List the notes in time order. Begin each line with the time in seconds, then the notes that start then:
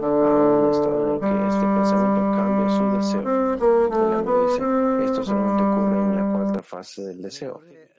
0.00 D3
1.20 G3
3.23 C4
3.59 A#3
3.89 A3
4.25 B3
4.58 C4
5.25 G3